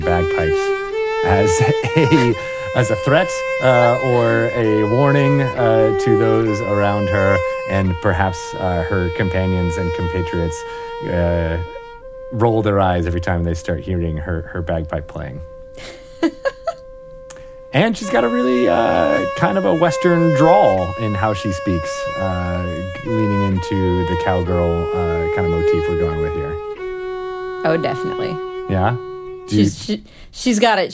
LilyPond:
\new Staff \with { instrumentName = "violin" } { \time 4/4 \tempo 4 = 65 g'4 a'4 ais'8 c''4.~ | c''4 b'4 g'4 c''4~ | c''8 ais'2.~ ais'8~ | ais'4 c''2.~ |
c''2.~ c''8 cis''8~ | cis''4. c''4 cis''4.~ | cis''4 b'8 ais'4 gis'4.~ | gis'4 fis'2. | }